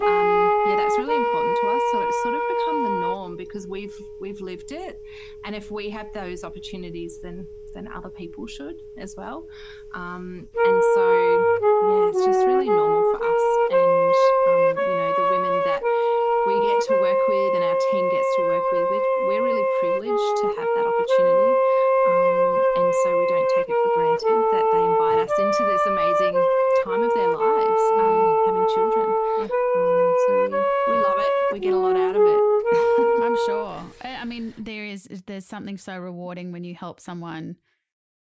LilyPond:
\new Staff \with { instrumentName = "saxophone" } { \time 4/4 \tempo 4 = 57 gis'4 ais'2 gis'4~ | gis'1~ | gis'2 ais'4 gis'8 fis'8 | gis'8 ais'8 c''4 cis''4 ais'4 |
c''2. gis'8 ais'8 | c''2~ c''8 ais'8 a'4 | d''4 c''8 ais'8 a'2 | b'4 cis''4 fis'8 gis'8 ais'4 | }